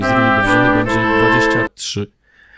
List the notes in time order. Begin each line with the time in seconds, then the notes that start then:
0.00 C4 G4 E5
0.42 B3 D4 D5
0.84 A3 E4 A4 C5